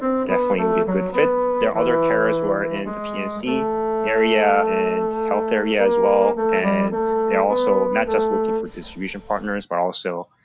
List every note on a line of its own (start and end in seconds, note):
0.00 0.27 C4
0.27 0.56 B3
0.57 0.85 A3
0.86 1.11 F#3
1.11 1.69 B3
1.74 2.84 E3
2.84 3.42 G#3
3.46 5.77 A3
5.78 6.35 A#3
6.35 6.62 A3
6.62 6.90 G3
6.90 7.47 A3
7.47 8.05 B3
8.05 8.63 A3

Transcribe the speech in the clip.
definitely will be a good fit. There are other carriers who are in the P&C area and health area as well. And they're also not just looking for distribution partners, but also